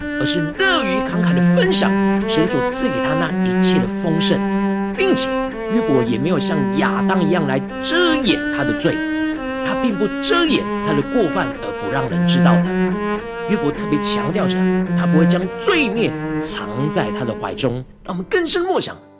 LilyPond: \new Staff \with { instrumentName = "cello" } { \time 4/4 \tempo 4 = 109 d'4 c'4 f4 g4 | a8 b8 c'4 fis4 g4~ | g4 c'4 a4 g4~ | g2 c'4 d'4 |
dis'4 c'4 cis'4 gis4 | cis'4 ais4 f4 fis8 gis8 | ais4 gis4 fis4 f4 | ais4 dis4 gis2 | }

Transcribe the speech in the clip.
而是乐于慷慨的分享神所赐给他那一切的丰盛，并且约伯也没有像亚当一样来遮掩他的罪，他并不遮掩他的过犯而不让人知道的。约伯特别强调着他不会将罪孽藏在他的怀中。让我们更深默想